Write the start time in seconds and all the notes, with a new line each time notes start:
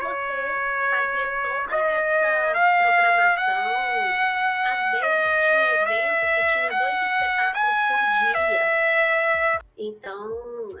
0.00 C#5
1.71 D#5
2.54 F5
3.36 F#5
5.02 D#5
5.86 E5
6.70 F#5
7.54 G#5
8.34 E5